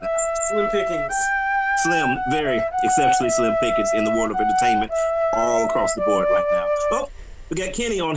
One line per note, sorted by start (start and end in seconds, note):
0.00 1.08 E5
1.08 2.14 G5
2.14 2.41 F#5
2.43 2.70 E5
2.71 3.21 F#5
3.21 4.29 E5
4.31 4.85 F#5
4.89 5.97 E5
5.97 7.05 D5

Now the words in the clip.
now. Slim pickings. Slim, very exceptionally slim pickings in the world of entertainment all across the board right now. Oh, we got Kenny on